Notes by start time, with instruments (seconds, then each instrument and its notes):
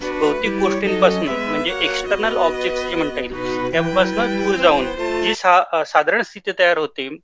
0.00 cello B3, viola D4, violin F#4 B4
0.20 cello A3
0.43 cello G3, viola E4, violin G4
0.63 violin C#5
0.82 cello F#3, viola D#4, violin A4 D#5
1.05 viola C#4
1.25 cello G#3, viola B3, violin B4 E5
1.62 cello A#3, viola F#4, violin C#5 F#5
2.04 cello B3, violin B4 D#5
3.30 cello B2, viola D#4, violin F#4 B4
3.71 cello E3, viola E4, violin B4 G5
3.92 cello F#3
4.13 cello G3
4.51 cello C4, violin C5
4.78 cello B3
4.97 cello A3, viola F4, violin A5